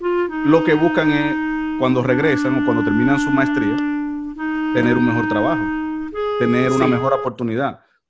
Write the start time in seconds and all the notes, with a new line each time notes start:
0.00 F4
0.28 D#4
2.04 D4
4.35 D#4
6.11 G#4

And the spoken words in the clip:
lo que buscan es, cuando regresan o cuando terminan su maestría, tener un mejor trabajo, tener una mejor oportunidad.